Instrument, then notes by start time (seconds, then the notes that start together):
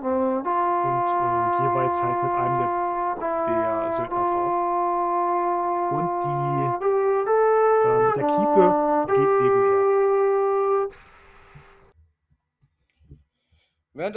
trombone
0.00 C4
0.44 F4
3.20 E4
4.10 F4
6.80 G4
7.26 A4
8.17 D4
9.07 G4